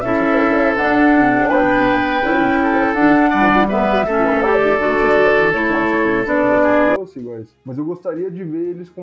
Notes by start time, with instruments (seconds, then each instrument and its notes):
0.00 bassoon C#4, clarinet E4, oboe A4, flute E5
0.75 bassoon D4, clarinet D4, flute F#5
1.49 bassoon B3, oboe B4, flute G5
2.22 bassoon C#4, clarinet E4
2.61 oboe A4
2.94 bassoon D4, clarinet D4, flute F#5
3.30 bassoon G3, oboe D5
3.68 clarinet B3, oboe B4, flute E5
4.05 bassoon A3, clarinet C#4, oboe A4
4.41 clarinet G4, flute D5
4.78 bassoon D3, clarinet F#4
5.52 bassoon A3, clarinet E4, flute C#5
6.24 bassoon B3, clarinet D4, flute D5
6.62 oboe G#4